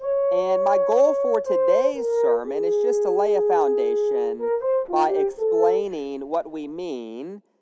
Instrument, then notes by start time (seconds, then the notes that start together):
horn
0.00 C#5
1.45 C5
1.94 A#4
2.44 G#4
4.39 A#4
4.61 C5
4.88 F4
5.07 G4
5.37 A4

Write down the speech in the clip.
And my goal for today's sermon is just to lay a foundation by explaining what we mean